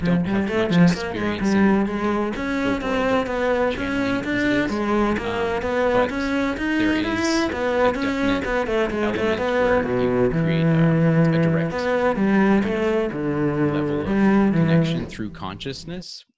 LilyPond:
\new Staff \with { instrumentName = "cello" } { \time 4/4 \tempo 4 = 128 f8 g8 a8 f8 ais8 gis8 g4 | gis4 cis'4 c'4 b4 | cis'4 d'4 gis4 ais4 | b4 cis'4 dis'4 e'4 |
b4 cis'4 b8 a8 gis8 a8 | b4 b,4 e2~ | e4 b4 g4 a4 | d2 g4 e4 | }